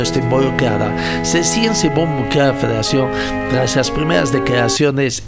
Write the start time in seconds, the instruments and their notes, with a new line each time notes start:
0.00 tuba E3, viola B3, flute G#4, trumpet E5
1.90 tuba C#3, viola C#4
2.84 tuba G#3, viola C4, trumpet D#5
3.82 tuba A#3, viola C#4, trumpet C#5
4.30 flute G4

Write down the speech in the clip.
está involucrada, recién se va a involucrar la Federación tras las primeras declaraciones